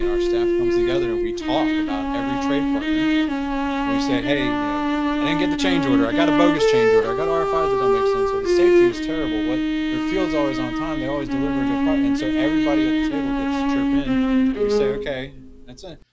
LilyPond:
\new Staff \with { instrumentName = "viola" } { \time 4/4 \tempo 4 = 128 f'2. dis'4 | cis'2 dis'4 cis'4~ | cis'4 d'2. | cis'4 d'4 a'4 g'4~ |
g'2 f'4 dis'4~ | dis'1 | cis'2 dis'2 | cis'2 c'4 gis4 | }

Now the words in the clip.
and our staff comes together and we talk about every trade partner and we say, hey, you know, I didn't get the change order. I got a bogus change order. I got RFIs that don't make sense. So the safety was terrible. What their field's always on time. They always deliver a good product. And so everybody at the table gets to chirp in and we say, okay. And it's a,